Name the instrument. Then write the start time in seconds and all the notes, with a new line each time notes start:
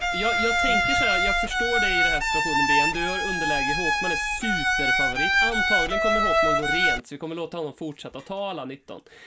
violin
0.00 F5
1.50 F#5
2.20 A5
2.94 G#5
4.41 F#5
5.15 G5
5.51 F#5
5.90 E5
6.62 F#5